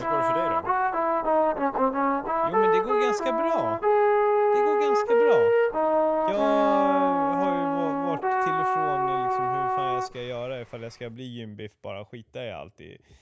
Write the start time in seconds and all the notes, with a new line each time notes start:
0.00 E4
0.65 F#4
0.93 E4
1.24 D#4
1.56 C#4
1.77 C4
1.91 C#4
2.26 E4
2.53 A4
2.88 G#4
3.19 E4
3.82 G#4
5.07 A#4
5.73 D#4
6.35 C#4
8.22 F#4